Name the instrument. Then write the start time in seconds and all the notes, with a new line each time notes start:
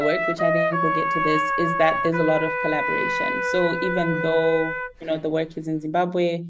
trumpet
0.00 E5
0.38 D#5
0.72 C#5
2.12 B4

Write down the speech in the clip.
work, which I think we'll get to this, is that there's a lot of collaboration. So even though you know the work is in Zimbabwe,